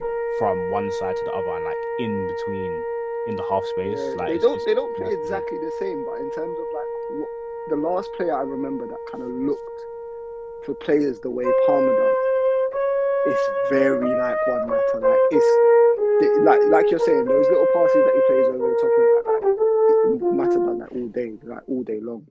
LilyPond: \new Staff \with { instrumentName = "horn" } { \time 4/4 \tempo 4 = 92 ais'1~ | ais'1~ | ais'1~ | ais'1~ |
ais'4. c''2 cis''8~ | cis''4. dis''4 cis''8 c''8 ais'8~ | ais'8 gis'4. ais'8 c''4.~ | c''8 ais'4 a'16 g'16 a'4 f'4 | }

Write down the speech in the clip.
from one side to the other and like in between in the half space. Yeah, like they don't it's- they don't play exactly the same, but in terms of like what the last player I remember that kind of looked for players the way Palmer does, it's very like Juan Mata. Like it's like like you're saying, those little passes that he plays over the top and that like Mata done that all day, like all day long.